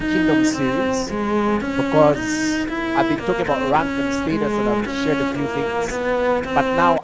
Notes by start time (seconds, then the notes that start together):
0.00 D#4
0.53 C4
1.10 G#3
1.60 C#4
2.14 D#4
2.68 E4
3.19 A#3
3.47 C4
3.76 C#4
4.30 G#3
4.85 C#4
5.35 A#3
5.90 B3
6.44 C4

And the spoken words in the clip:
Kingdom series because I've been talking about rank and status and I've shared a few things. But now